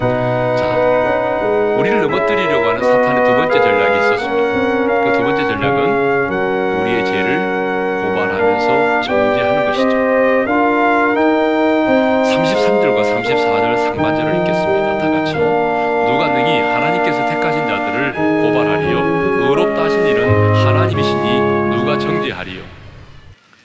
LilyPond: <<
  \new Staff \with { instrumentName = "trumpet" } { \time 4/4 \tempo 4 = 86 fis''2. e''4 | dis''4 f''4 fis''4 f''8 fis''8 | f''4 fis''2. | f''4 g''4 dis''4 f''4 |
g''2 f''2 | g''2 f''2~ | f''2 gis''2 | dis''2 cis''2 | }
  \new Staff \with { instrumentName = "horn" } { \time 4/4 b'2~ b'8 ais'8 gis'8 ais'8 | b'2 ais'2 | gis'4 ais'2.~ | ais'4 d''4 c''4 ais'4~ |
ais'4 c''2 ais'4~ | ais'1~ | ais'2 gis'2~ | gis'4. fis'8 f'2 | }
  \new Staff \with { instrumentName = "trombone" } { \time 4/4 dis'2. e'4 | fis'4 gis'4 cis'2~ | cis'1 | d'4 g'2 f'4 |
dis'2. d'4 | dis'2 d'2~ | d'2 dis'4 cis'4~ | cis'4 c'4 gis2 | }
  \new Staff \with { instrumentName = "tuba" } { \time 4/4 b,4 b8 cis'8 gis4 cis'4 | b4 ais8 gis8 ais8 c'8 cis'4 | cis4 fis2. | ais4 b4 c'4 d'4 |
dis'4 c'4 gis4 ais4 | dis8 f8 g8 dis8 ais2~ | ais2 dis4 f16 e16 fis8 | gis4 gis,4 cis2 | }
>>